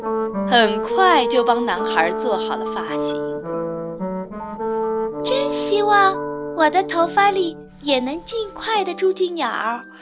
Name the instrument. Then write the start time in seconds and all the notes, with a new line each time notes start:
bassoon
0.00 A3
0.33 G3
0.58 A3
0.86 A#3
1.74 A3
2.86 D3
3.41 E3
3.98 F#3
4.30 G#3
4.57 A3
5.10 D3